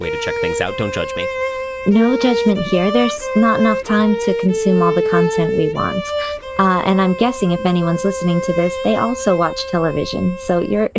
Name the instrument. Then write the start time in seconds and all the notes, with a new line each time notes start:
violin
0.01 A#4
0.65 C5
1.90 A#4
2.55 D5
3.20 C5
3.85 A#4
4.48 A4
5.75 D5
6.41 C5